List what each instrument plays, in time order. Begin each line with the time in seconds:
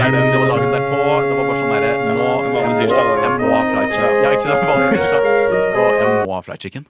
0.00 tuba C3, trombone D#4, horn G#4, trumpet D#5
0.49 trombone C#4
0.55 tuba C#3, trumpet F5
2.61 trombone D#4
2.86 tuba C#4, trombone F4, trumpet D#5
3.16 trumpet C#5
3.38 tuba C4, trombone D#4, trumpet D#5
3.67 horn A#4
3.90 tuba G#3, trombone G#4, horn C5
4.43 tuba C#4, horn C#5, trumpet F5
4.72 tuba C4
4.93 tuba A#3, trombone A#4, trumpet F#5
5.21 tuba G#3, trumpet F5
5.50 tuba F#3, trumpet D#5
5.73 tuba G#3, trombone G#4, horn C5
6.03 trombone F#4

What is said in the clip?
der, den det var liksom- dagen derpå. Det var bare sånn derre Nå jeg, må, tirsdag, ja. jeg må ha flight chicken. Ja. Ja, ikke sant? Vanlig tirsdag. Og jeg må ha fried chicken.